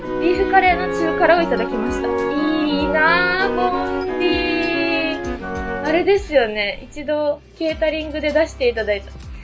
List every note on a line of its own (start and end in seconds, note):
0.00 0.68 B2
0.00 0.69 D#4
0.00 0.67 F#4
0.00 0.67 B4
0.67 1.35 F3
0.67 3.37 C#4
0.67 1.35 G#4
0.67 1.34 C#5
1.35 1.69 F#3
1.35 2.37 F#4
1.35 1.69 A#4
1.69 2.00 G#3
1.69 2.02 B4
2.00 2.33 A#3
2.00 2.68 C#5
2.35 2.69 G#3
2.35 2.69 F4
2.68 3.03 F#3
2.68 5.04 F#4
2.68 3.35 A#4
3.04 3.37 F3
3.37 3.70 D#3
3.37 3.71 B3
3.37 3.72 B4
3.70 4.03 C#3
3.70 4.04 C#4
3.70 4.05 A#4
4.05 4.70 B2
4.05 4.70 D#4
4.05 5.40 G#4
4.70 5.38 C#3
4.70 5.21 C#4
5.05 5.39 F4
5.23 5.39 B3
5.38 6.05 F#2
5.38 6.06 A#3
5.38 6.06 C#4
5.38 6.08 F#4